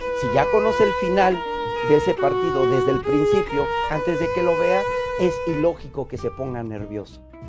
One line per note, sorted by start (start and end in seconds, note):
0.00 1.30 B4
1.32 2.17 A#4
2.17 3.03 F#4
3.03 3.46 G#4
3.48 3.91 A#4
3.92 5.66 B4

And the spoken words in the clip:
Si ya conoce el final de ese partido desde el principio, antes de que lo vea, es ilógico que se ponga nervioso.